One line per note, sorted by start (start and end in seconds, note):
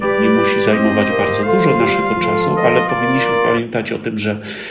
0.00 0.72 G3
0.00 1.45 G4
0.00 0.70 B4
0.00 0.72 D5
0.70 1.08 C4
0.70 2.15 C5
0.70 1.42 D#5
1.09 1.44 A#3
1.42 1.78 A3
1.42 3.59 F4
1.42 2.51 F5
1.78 2.14 G3
2.16 2.87 F3
2.16 2.87 A4
2.56 2.88 D#5
2.87 3.59 A#3
2.87 3.59 A#4
2.87 3.59 D5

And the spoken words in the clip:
nie musi zajmować bardzo dużo naszego czasu, ale powinniśmy pamiętać o tym, że